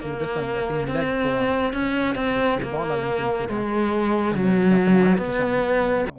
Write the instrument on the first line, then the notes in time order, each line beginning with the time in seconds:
cello
0.00 A#3
0.87 C4
1.73 C#4
2.15 C4
2.62 A#3
3.49 G#3
4.35 F#3
5.18 B3